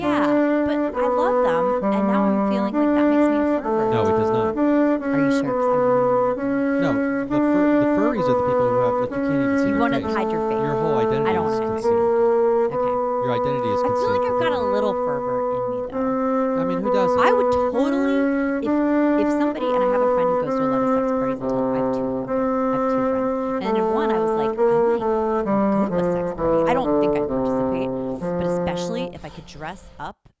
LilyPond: \new Staff \with { instrumentName = "bassoon" } { \time 4/4 \tempo 4 = 66 d'4 b4 g4 d'4 | a4 d'8 cis'8 b4 cis'4 | d'4 b4 cis'4 a4~ | a4 ais4 b2~ |
b4. c'4 b4 cis'8~ | cis'8 d'4 b4 c'4 c8~ | c8 c'4. a4 ais8 a8 | g8 f8 e8 d8 c4 f4 | }